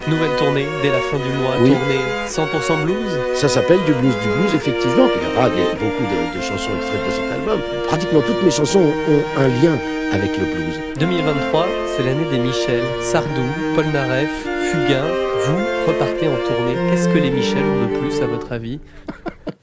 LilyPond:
<<
  \new Staff \with { instrumentName = "violin" } { \time 4/4 \tempo 4 = 104 dis''4 cis''4 dis''4 f''4 | fis''4 dis''2 f''4 | d''4 dis''4 f''2~ | f''4 d''2 g''4~ |
g''2. f''4 | dis''4 d''2 g''4~ | g''4 f''4 dis''4 f''8 dis''8 | d''4 c''4 ais'4 a'4 | }
  \new Staff \with { instrumentName = "violin" } { \time 4/4 b'4 cis''4 b'2 | cis''4 b'2. | ais'4. a'8 ais'4 c''4~ | c''4 ais'2.~ |
ais'2. c''4~ | c''4 ais'2.~ | ais'2 c''2~ | c''8 ais'4 a'4 g'4 fis'8 | }
  \new Staff \with { instrumentName = "viola" } { \time 4/4 fis'2. gis'4 | fis'2. gis'4 | f'4 dis'4 d'4 c'4~ | c'4 f'2 dis'4~ |
dis'2. c'4 | f'2. dis'4~ | dis'4 f'4 g'4 f'4~ | f'4.~ f'16 dis'16 d'2 | }
  \new Staff \with { instrumentName = "cello" } { \time 4/4 b4 ais4 b4 ais8 gis8 | ais4 b4. ais8 gis4 | ais4 c'4 ais4 a4~ | a4 ais4 ais,4 dis4~ |
dis4 dis'2 a4~ | a4 ais4 ais,4 dis4 | dis'4 d'4 c'8 ais8 a4 | ais4 f4 g4 d4 | }
>>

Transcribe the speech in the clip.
Nouvelle tournée dès la fin du mois, Oui. tournée 100% blues? Ça s'appelle du blues, du blues, effectivement. Il y aura des- beaucoup de, de chansons extraites de cet album. Pratiquement toutes mes chansons ont un lien avec le blues. 2023, c'est l'année des Michel. Sardou, Paul Naref, Fugain, vous repartez en tournée. Qu'est-ce que les Michel ont de plus à votre avis